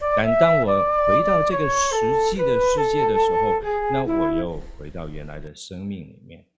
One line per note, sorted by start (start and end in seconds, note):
0.00 0.21 D5
0.23 0.66 E5
0.66 1.51 D5
1.51 1.91 C#5
1.91 2.34 A4
2.37 2.76 B4
2.76 3.62 A4
3.62 4.05 G#4
4.05 4.48 E4